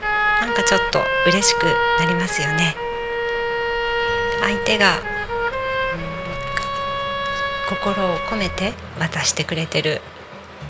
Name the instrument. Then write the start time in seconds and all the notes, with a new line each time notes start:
oboe
0.01 G#4
0.46 A#4
0.93 C5
1.39 A#4
2.27 G#4
2.75 A#4
5.02 G#4
5.28 A#4
5.51 C5
5.97 C#5